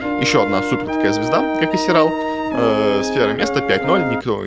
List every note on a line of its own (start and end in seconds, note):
0.00 0.83 D4
0.00 0.86 F4
0.00 2.55 A#4
0.00 0.85 F5
0.83 2.51 D#4
0.83 3.38 D#4
0.83 1.70 G5
1.70 2.51 A#5
2.51 3.36 C4
2.51 4.21 G#4
2.51 3.35 G#5
3.37 3.80 C#4
3.37 4.21 F5
3.80 4.21 C4
3.80 4.21 D#4